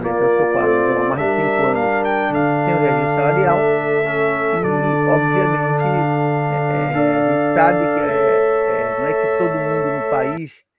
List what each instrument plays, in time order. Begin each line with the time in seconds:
0.00 trombone A#3, tuba A#3, horn F4, trumpet D5
0.58 tuba A3, trombone C4
1.16 tuba G3, trombone D4, horn A#4, trumpet E5
1.74 trumpet F5
2.04 trumpet G5
2.29 tuba D3, horn A4, trumpet F5
3.47 tuba A3, trumpet E5
4.03 trombone C#4
4.62 tuba D3, trombone D4, trumpet D5
5.79 trumpet F5
6.92 tuba D4, trombone A4, horn D5
8.07 tuba A3, horn C#5, trumpet E5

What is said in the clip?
né? Então, seu quadro, nós estamos há mais de cinco anos sem o registro salarial, e, obviamente, é, é, a gente sabe que é, é, não é que todo mundo no país